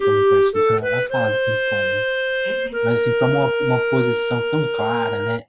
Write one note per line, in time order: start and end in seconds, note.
0.00 0.53 G4
0.53 0.80 A4
0.81 1.08 B4
1.09 2.71 C5
2.71 5.40 A#4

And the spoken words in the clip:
Toma um partido, as palavras que a gente escolhe, né? Uhum. Mas assim, toma uma, uma, posição tão clara, né?